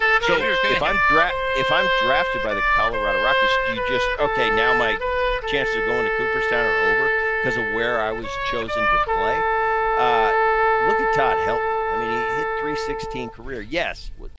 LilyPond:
\new Staff \with { instrumentName = "oboe" } { \time 4/4 \tempo 4 = 144 a'8 ais'8 c''4 d''4 c''4~ | c''2 d''4 c''4~ | c''4 b'4 a'2 | b'4 a'2.~ |
a'2.~ a'8. cis''16~ | cis''8. d''4 a'2~ a'16~ | a'1~ | a'1 | }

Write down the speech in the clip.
So if I'm dra- if I'm drafted by the Colorado Rockies, do you just okay? Now my chances of going to Cooperstown are over because of where I was chosen to play. Uh, look at Todd Helton. I mean, he hit 316 career. Yes, with